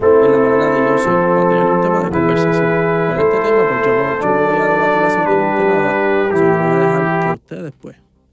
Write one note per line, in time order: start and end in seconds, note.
0.00 1.01 A3
0.00 2.11 C4
0.00 1.04 E4
0.00 2.12 A4
1.04 2.10 F3
1.04 2.10 A4
2.10 3.16 E3
2.10 4.18 E4
2.10 3.15 G#4
2.10 3.16 B4
3.16 4.22 A3
3.16 5.26 A4
3.16 4.21 C5
4.18 5.26 F#3
4.18 6.29 D4
4.18 5.25 D5
5.25 6.31 G3
5.25 7.34 G4
5.25 6.30 B4
6.30 7.34 E3
6.30 7.34 E4
6.30 7.34 G4